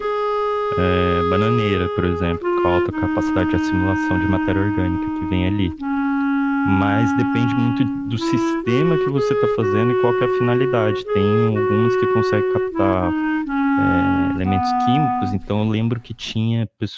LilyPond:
\new Staff \with { instrumentName = "clarinet" } { \time 4/4 \tempo 4 = 125 gis'1~ | gis'4 f'4 dis'2~ | dis'1 | cis'1~ |
cis'4 e'4 fis'4 gis'4 | fis'2. gis'4 | fis'2~ fis'8 e'8 dis'4 | cis'2 b2 | }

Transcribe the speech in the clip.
é, bananeira, por exemplo, com alta capacidade de assimilação de matéria orgânica que vem ali. Mas depende muito do sistema que você está fazendo e qual é a finalidade. Tem algumas que conseguem captar é, elementos químicos, então eu lembro que tinha